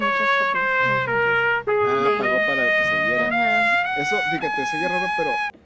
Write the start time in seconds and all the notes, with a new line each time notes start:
0.00 C#5
0.54 C5
1.07 A#4
1.67 G#4
2.21 D#5
3.30 F5
3.84 F#5
4.40 G#5